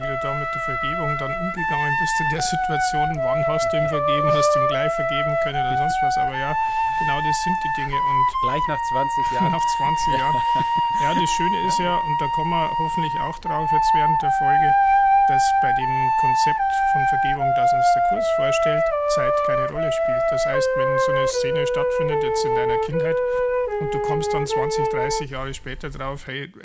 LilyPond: \new Staff \with { instrumentName = "flute" } { \time 4/4 \tempo 4 = 76 e''2 a''4 fis''4 | e''4 d''4 e''4 fis''4 | a''2 b''8 c'''16 b''16 ais''4~ | ais''1~ |
ais''4 a''4 g''2 | a''4 g''4 f''4 e''4 | d''4 e''4 c''4 b'4 | a'4 b'4 gis'4 a'4 | }